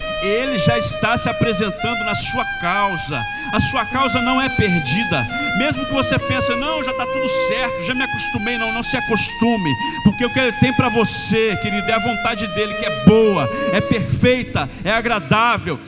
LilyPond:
\new Staff \with { instrumentName = "violin" } { \time 4/4 \tempo 4 = 136 dis''4 d''4 dis''2 | f''4 g''2 gis''4~ | gis''4 f''4 g''4 gis''4 | f''4 dis''4 cis''4 c''4~ |
c''2 gis''4 g''4 | gis''4 ais''2 gis''4~ | gis''2 f''2 | dis''2 cis''2 | }